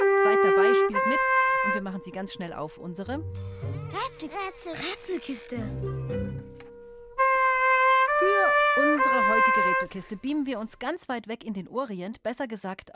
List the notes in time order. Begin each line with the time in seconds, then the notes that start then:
0.00 G4
0.94 C5
1.82 A#4
7.18 C5
8.07 D5
8.98 C5